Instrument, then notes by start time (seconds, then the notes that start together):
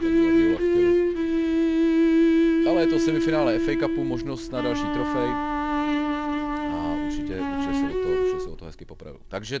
viola
0.00 E4
0.58 F4
1.15 E4
4.54 D4
7.37 C#4
7.90 F#4